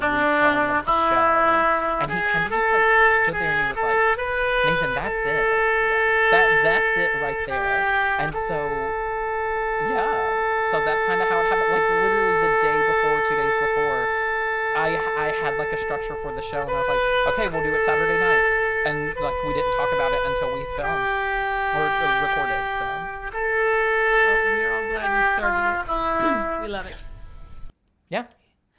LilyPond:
\new Staff \with { instrumentName = "oboe" } { \time 4/4 \tempo 4 = 72 d'4 e'4. gis'8 a'4 | gis'8 a'8 b'4 a'2~ | a'4 g'4 a'2~ | a'1~ |
a'1 | b'4 a'2 b'4~ | b'4 g'2. | a'2 g'8 f'8 e'4 | }